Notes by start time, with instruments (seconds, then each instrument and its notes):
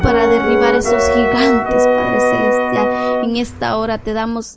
0.00 tuba A#3, trombone C#4, horn A#4, trumpet F#5
0.42 tuba G#3, horn B4
0.84 tuba A#3, trombone F#4, horn C#5, trumpet E5
1.25 horn A#4
1.64 tuba B3, horn B4, trumpet D#5